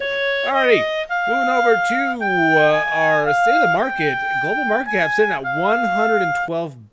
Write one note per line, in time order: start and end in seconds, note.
0.00 0.52 C#5
0.52 1.06 D#5
1.08 2.16 F5
2.19 2.71 G5
2.71 3.24 G#5
3.24 3.78 F5
3.79 4.85 G5
4.85 5.39 G#5
5.43 6.48 F5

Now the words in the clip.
Alrighty. Moving over to uh, our state of the market, global market cap sitting at 112